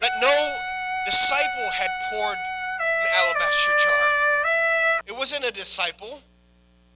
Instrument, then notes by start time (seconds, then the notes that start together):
trumpet
0.02 F#5
2.79 E5
3.34 D5
4.44 E5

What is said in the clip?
that no disciple had poured an alabaster jar. It wasn't a disciple.